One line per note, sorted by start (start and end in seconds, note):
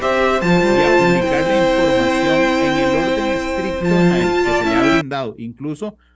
0.00 0.41 C4
0.00 0.40 G4
0.00 4.43 C5
0.00 0.41 E5
0.41 0.61 F3
0.41 1.20 F4
0.41 1.21 A5
0.61 0.79 G3
0.79 0.99 A3
1.00 1.20 F3
1.20 3.80 C4
1.20 3.81 E4
1.20 3.83 G5
3.80 4.20 F3
3.80 4.62 F4
3.80 4.82 A5
4.23 4.63 F4
4.44 4.64 D5
4.62 5.01 C#4
4.62 5.01 E4
4.62 5.01 E5
4.82 5.01 G5